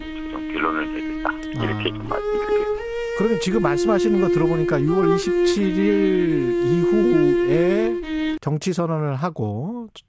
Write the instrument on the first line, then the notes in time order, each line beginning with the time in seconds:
viola
0.00 D#4
2.09 G#4
2.78 A#4
3.49 F4
4.87 G4
5.23 F4
5.59 D#4
6.28 F4
8.02 D#4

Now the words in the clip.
최종 결론을 내겠다 이렇게 아. 좀 말씀드리겠습니다. 그러면 지금 말씀하시는 거 들어보니까 6월 27일 이후에 정치 선언을 하고